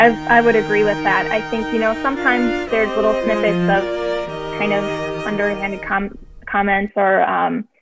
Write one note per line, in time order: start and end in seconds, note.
0.00 1.59 D#3
0.00 2.14 D#4
0.00 2.68 A#4
0.00 2.16 G5
1.59 2.12 D#4
2.13 2.67 D4
2.13 2.68 F4
2.13 2.67 F5
2.67 3.23 C4
2.67 3.20 G4
2.67 3.73 C5
2.67 3.74 D#5
3.20 3.47 G#3
3.20 4.26 F4
3.47 3.74 F3
3.73 4.26 A#3
3.73 5.87 A#4
3.73 4.28 D5
4.26 5.87 D#3
4.26 5.87 G4
4.26 5.89 D#5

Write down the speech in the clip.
I I would agree with that. I think you know sometimes there's little snippets of kind of underhanded com- comments or um,